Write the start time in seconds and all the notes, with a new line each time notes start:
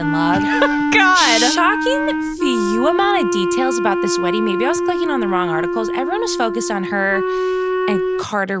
0.00 D4
1.21 D#4
2.36 F4
7.09 F#4